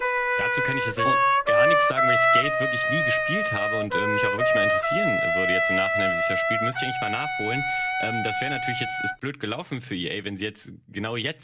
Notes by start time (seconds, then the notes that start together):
0.00 B4
0.96 C#5
1.46 D5
1.96 E5
2.42 D#5
3.90 B4
4.38 D#5
4.81 E5
6.75 F#5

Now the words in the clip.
Dazu kann ich tatsächlich oh. gar nichts sagen, weil ich Skate wirklich nie gespielt habe und äh, mich auch wirklich mal interessieren würde jetzt im Nachhinein, wie sich das spielt. Müsste ich eigentlich mal nachholen. Ähm, das wäre natürlich jetzt ist blöd gelaufen für EA, wenn sie jetzt genau jetzt